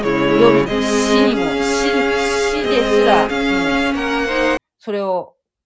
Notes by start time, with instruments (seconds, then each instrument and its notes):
0.00 cello C#3, viola G#3, violin E4 C#5
0.66 cello G#3, viola C4, violin G#4 D#5
1.31 viola C#4, cello C#4, violin F5
2.63 viola G#3, cello C4, violin D#5
3.29 viola C#4, cello C#4, violin F5
3.94 cello A#3, violin A#4 F#5
4.26 viola D#4, violin C5